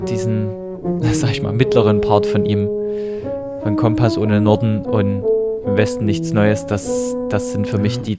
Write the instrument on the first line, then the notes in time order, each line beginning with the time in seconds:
tuba
0.00 F#3
0.83 F3
0.99 D#3
1.19 C#3
1.61 G#3
3.23 C#4
3.61 D#4
4.02 E4
4.24 D#4
4.44 C#4
4.84 B3
5.22 A3
5.64 B3
6.03 E3
6.43 C#4
6.85 B3